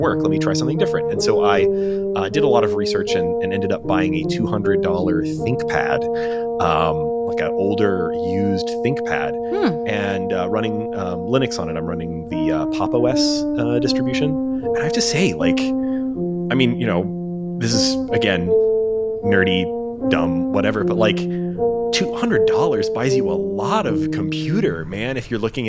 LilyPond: \new Staff \with { instrumentName = "tuba" } { \time 4/4 \tempo 4 = 78 dis4 ais8 gis8 g4 gis4 | ais4 dis8 f8 g8 dis8 ais4~ | ais1~ | ais1 |
dis'4 d'4 c'4 ais4 | c'4 f2 c'8 ais8 | a4 ais4 c'4 f4 | ais4 a4 g4 dis4 | }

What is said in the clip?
work? Let me try something different. And so I uh, did a lot of research and, and ended up buying a two hundred dollar ThinkPad um, like an older used ThinkPad hmm. and uh, running um, Linux on it. I'm running the uh, Pop OS uh, distribution, and I have to say, like, I mean, you know, this is again nerdy, dumb, whatever, but like. $200 buys you a lot of computer, man. If you're looking